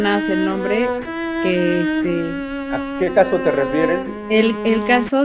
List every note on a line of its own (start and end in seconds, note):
0.00 0.50 D#4
0.50 1.01 B3
1.04 1.53 E4
1.53 2.04 D#4
2.04 3.06 C#4
3.06 4.05 C4
4.05 5.07 G#3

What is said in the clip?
nada más el nombre que este... ¿A qué caso te refieres? El, caso